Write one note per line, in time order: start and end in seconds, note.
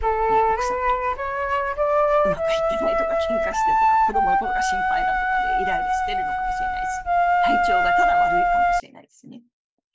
0.02 0.56 A4
0.56 1.15 B4
1.16 1.75 C#5
1.76 2.35 D5
2.36 3.51 E5
3.51 4.10 A5
4.13 4.42 G5
4.42 7.04 F#5
7.04 8.80 F5